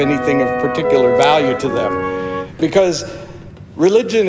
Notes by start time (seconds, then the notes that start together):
0.00 B3 F#4 B4 D#5
0.80 G#3 B3 E5
1.65 F#3 C#4 A#4 C#5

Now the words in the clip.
anything of particular value to them. Because religion